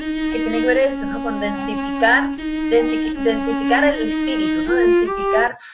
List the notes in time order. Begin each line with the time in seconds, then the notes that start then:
0.00 D#4
0.81 C#4
2.38 D#4
3.15 C#4
3.93 D#4
4.67 F4
5.05 G4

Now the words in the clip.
Que tiene que ver eso, ¿no? Con densificar, densificar el espíritu, ¿no? Densificar,